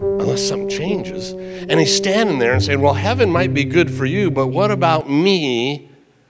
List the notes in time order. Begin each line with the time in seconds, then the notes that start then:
0.00 G3
0.86 F#3
1.67 G3
2.51 G2
3.34 C3